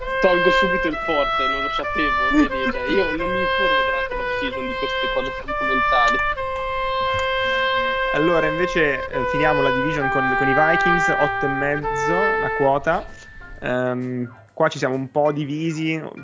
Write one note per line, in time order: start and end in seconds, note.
0.00 0.91 C5
0.92 1.83 E5
1.83 2.49 D5
2.49 2.72 C5
2.72 3.18 B4
3.19 4.09 C5
4.09 4.51 B4
4.51 5.42 C5
5.47 6.36 D5
6.36 9.09 C5
9.12 10.00 B4
10.00 11.82 G4
11.82 12.73 A4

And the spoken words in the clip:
Tolgo subito il forte, non lo sapevo. Vedi? Cioè, io non mi informo durante l'off season di queste cose fondamentali. Allora, invece, eh, finiamo la division con, con i Vikings, 8,5 la quota. Ehm, qua ci siamo un po' divisi,